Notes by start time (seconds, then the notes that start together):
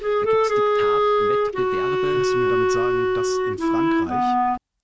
0.00 G#4
0.24 A4
0.49 G#4
1.53 F#4
3.57 E4
4.06 B3